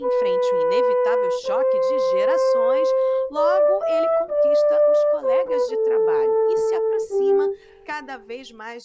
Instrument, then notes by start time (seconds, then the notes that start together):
horn
0.00 B4
1.44 C5
3.34 D5
3.81 E5
4.28 D5
5.22 C5
5.47 B4
5.68 A4
7.10 G4